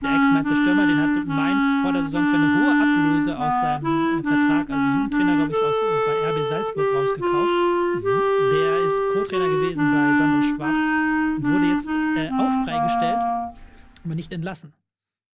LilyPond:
\new Staff \with { instrumentName = "clarinet" } { \time 4/4 \tempo 4 = 142 cis'4 d'2 cis'4~ | cis'4 d'2. | b4 e'4 d'4 cis'4 | d'4 a'2. |
g'4 f'2 g'4~ | g'2 fis'4 d'4~ | d'4 dis'2 d'4 | dis'4 c'4 ais2 | }